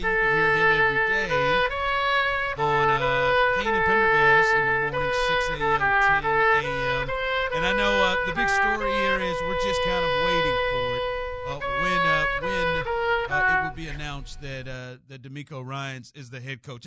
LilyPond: \new Staff \with { instrumentName = "oboe" } { \time 4/4 \tempo 4 = 140 a'2. b'4 | cis''2 a'4 b'4~ | b'8 a'2. b'8~ | b'4 a'8 g'4 a'4 b'8~ |
b'8 c''4 b'2 g'8~ | g'8 c''4 b'2~ b'8~ | b'2. cis''4~ | cis''4 b'4 ais'4 fis'4 | }